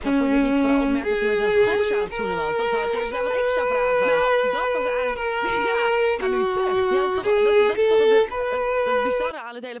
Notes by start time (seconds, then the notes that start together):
0.03 C#4
1.03 G#4
2.10 A#4
3.11 B4
5.15 A#4
6.21 F#4
7.23 G#4
7.76 A4
8.30 B4